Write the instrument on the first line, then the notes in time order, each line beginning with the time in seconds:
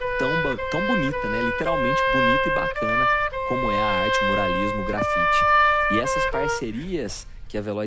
oboe
0.00 B4
0.57 C5
1.11 B4
1.64 C5
2.74 D5
3.32 C5
4.96 D5
6.03 C5
6.32 A#4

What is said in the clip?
tão, tão bonita, né? literalmente bonita e bacana, como é a arte, o muralismo, o grafite. E essas parcerias que a Veloy